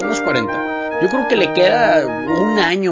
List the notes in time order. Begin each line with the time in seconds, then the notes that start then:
0.00 D4 G4 A#4 F5
0.24 F4
0.47 D#4 G5
0.66 D#4
0.90 A#3 G#5
1.11 D4
1.33 D#3 D#4 G5
1.81 D#4
2.06 G#5
2.26 D4 F4 A#5